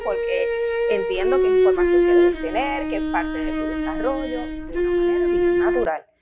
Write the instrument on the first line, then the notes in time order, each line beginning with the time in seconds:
viola
0.00 A#4
1.17 F#4
1.76 F4
2.33 D#4
4.74 F4